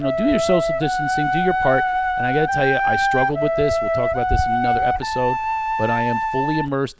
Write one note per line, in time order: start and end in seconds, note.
0.00 0.80 E5
0.80 2.47 F#5
2.47 3.30 G5
3.34 4.14 E5
4.14 4.97 F#5
5.00 6.66 A5